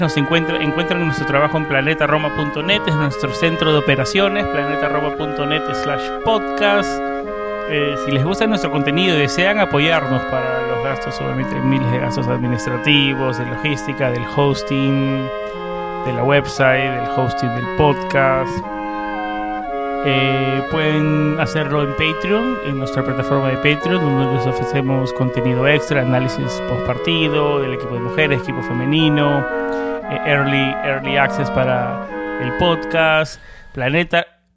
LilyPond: <<
  \new Staff \with { instrumentName = "flute" } { \time 4/4 \tempo 4 = 58 ais'2 c''8 cis''8 dis''4 | f''4 fis''4 f''4 dis''4 | f''2. ais''4 | gis''2 dis''4 gis''4 |
f''4 ais''4 gis''8 fis''8 f''4 | dis''2 e''4 fis''4 | dis''4 e''8 dis''8 cis''2 | dis''4 e''4 dis''8 cis''8 b'4 | }
  \new Staff \with { instrumentName = "oboe" } { \time 4/4 g'2 gis'8 ais'8 c''4 | cis''4 dis''4 cis''4 c''8 dis''8 | cis''1 | c''8 ais'8 c''2. |
cis''2 c''4 cis''4~ | cis''4 c''4 cis''2 | b'2. ais'8 gis'8 | fis'4 gis'4 ais'4 gis'4 | }
  \new Staff \with { instrumentName = "clarinet" } { \time 4/4 dis'2. gis'4~ | gis'1~ | gis'2 ais'4 dis'4~ | dis'2 gis'2~ |
gis'4 fis'8 f'8 dis'4 gis'4 | ais'4 gis'2 fis'4~ | fis'4 e'8 fis'8 gis'4 fis'8 e'8 | dis'8 cis'8 b4 ais4 dis'4 | }
  \new Staff \with { instrumentName = "bassoon" } { \time 4/4 dis2 gis2 | cis'4 c'4 cis'4 gis8 c'8 | cis'4. c'8 ais8 gis8 g4 | gis2. f4 |
cis4 fis4 gis4 cis'4 | fis4 gis4 cis'4 ais4 | b8 ais8 gis8 fis8 e4 fis4 | b8 ais8 gis4 g4 gis4 | }
>>